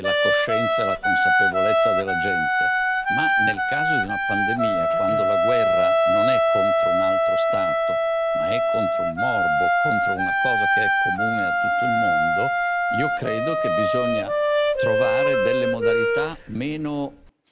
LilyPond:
\new Staff \with { instrumentName = "clarinet" } { \time 4/4 \tempo 4 = 118 d''4 e''4 fis''4 e''4 | fis''2 g''4 fis''4 | g''4 e''2.~ | e''1~ |
e''2 f''2 | g''2 f''2~ | f''2 dis''2 | d''4 c''2 ais'4 | }